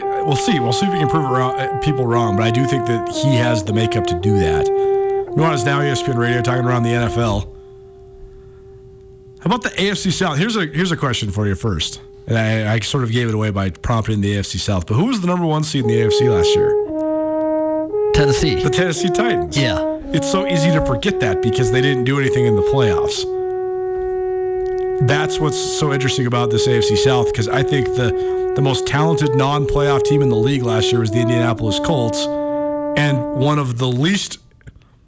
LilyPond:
\new Staff \with { instrumentName = "horn" } { \time 4/4 \tempo 4 = 57 g'2 f'4 dis'8 f'8 | g'4 f'2 g'4~ | g'1~ | g'2. gis'4 |
dis'4 gis'8 fis'8 f'8 dis'8 cis'4 | fis'4 gis'4 fis'2~ | fis'4 gis'4 fis'4. gis'16 a'16 | gis'4 fis'8 e'8 d'2 | }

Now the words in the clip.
We'll see. We'll see if he can prove wrong, uh, people wrong. But I do think that he has the makeup to do that. Nuanez now ESPN Radio talking around the NFL. How about the AFC South? Here's a here's a question for you first. And I, I sort of gave it away by prompting the AFC South. But who was the number one seed in the AFC last year? Tennessee. The Tennessee Titans. Yeah it's so easy to forget that because they didn't do anything in the playoffs. That's what's so interesting about this AFC South because I think the the most talented non-playoff team in the league last year was the Indianapolis Colts, and one of the least